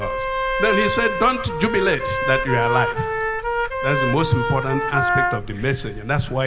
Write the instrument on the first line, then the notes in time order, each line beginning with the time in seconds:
oboe
0.00 C5
1.47 A#4
1.99 C5
2.46 A#4
2.94 A4
3.43 A#4
3.70 C5
4.16 A#4
4.68 A4
4.92 F4